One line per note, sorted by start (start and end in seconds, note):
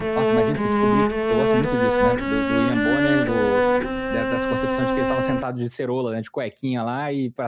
0.00 0.55 A3
0.56 1.10 G#3
1.10 1.64 A3
1.64 2.18 B3
2.19 2.73 C#4
2.73 3.26 D4
3.26 3.81 B3
3.83 5.42 C4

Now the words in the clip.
Nossa, imagina se descobrir. Eu gosto muito disso, né? Do, do William Bonner e do, dessa concepção de que eles estavam sentados de cerola, né, de cuequinha lá e para